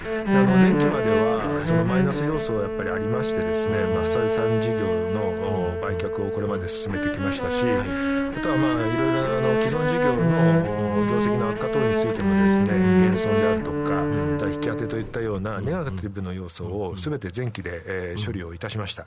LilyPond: \new Staff \with { instrumentName = "cello" } { \time 4/4 \tempo 4 = 128 a8 g8 fis8 d8 a4 d8 e8 | fis8 d8 a2.~ | a1~ | a2~ a8. d'8 cis'8 b16~ |
b8. cis'4 dis'4 e'4 a16~ | a8. b4 e4 gis4~ gis16~ | gis8. a4~ a16 g4 fis4 | a4 d2. | }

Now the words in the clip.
であの前期までは、そのマイナス要素やっぱりありましてですね、まあ、スタ産事業の、売却をこれまで進めてきましたし、はい、あとはまあ、いろいろなあの既存事業の業績の悪化等についてもですね、減損であるとか、あとは引き当てといったようなネガティブの要素をすべて前期で、えー、処理をいたしました。